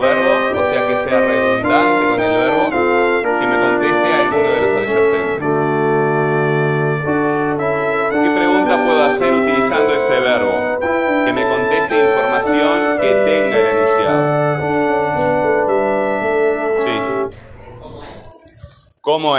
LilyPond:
<<
  \new Staff \with { instrumentName = "trumpet" } { \time 4/4 \tempo 4 = 111 dis''4 g''4 dis''4 f''4 | g''4 f''4 ais'4 d''4 | e''2 d''2~ | d''2 e''4 fis''4 |
g''4 e''4 fis''2 | g''4 a''4 g''4 fis''4 | e''2 fis''2~ | fis''4 e''2. | }
  \new Staff \with { instrumentName = "horn" } { \time 4/4 c''4 d''4 c''4 ais'4~ | ais'4 a'4 f'2 | ais'4 a'4 fis'2~ | fis'4 a'2. |
g'2 c''4 b'4~ | b'4 a'4 cis''4 d''4~ | d''4 cis''4 d''4 a'4 | b'2 a'4. g'8 | }
  \new Staff \with { instrumentName = "trombone" } { \time 4/4 g'2. f'4 | dis'8 d'8 c'4 d'2~ | d'4 cis'4 a2~ | a4 fis'4 e'4 d'4~ |
d'4 c'8 e'4. dis'4 | e'2 a'2 | b'4 a'2 d'4~ | d'2. cis'4 | }
  \new Staff \with { instrumentName = "tuba" } { \time 4/4 c'4 b4 c'4 d'4 | dis'4 f'4 ais2 | a8 g8 a4 d2~ | d4 d'4 cis'4 d'4 |
b4 c'4 a4 b4 | e'8 d'8 cis'4 a4 d'4 | g4 a4 d4 d'8 cis'8 | b8 a8 g4 a2 | }
>>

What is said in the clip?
verbo? O sea, que sea redundante con el verbo, que me conteste alguno de los adyacentes. ¿Qué pregunta puedo hacer utilizando ese verbo? Que me conteste información que tenga el enunciado. Sí. ¿Cómo